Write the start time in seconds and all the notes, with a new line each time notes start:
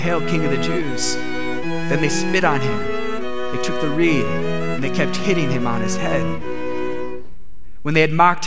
0.00 E3 B3 G#4 E5
0.81 B2 D#4 B4 F#5
1.61 E3 E4 G#5
2.03 F#3
2.40 G#3 B3 G#4 E5
2.82 A3
3.18 B3 F#4 D#5
3.98 E3 G#4
4.05 C#5
4.42 D#5
4.60 E5
4.79 F#3 F#4 D#5
5.21 E3
5.60 F#3 A#3 C#5
5.99 E2 E4
6.39 B2 F#3 D#4 B4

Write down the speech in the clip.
Hail, King of the Jews. Then they spit on him. They took the reed and they kept hitting him on his head. When they had mocked